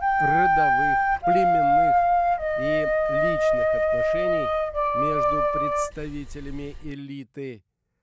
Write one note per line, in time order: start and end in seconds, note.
0.00 1.18 G5
1.22 2.37 F5
2.37 4.73 D#5
4.73 5.90 D5